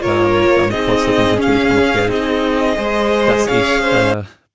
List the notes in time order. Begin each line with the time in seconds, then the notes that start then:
0.00 A#3 F4 A#4 C#5
0.70 C4 D#4 G#4 D#5
1.36 C#4 F5
2.07 C4 D#4 D#5
2.75 G#3 G#4 C5
3.46 C#4 C#5 F5
3.81 C5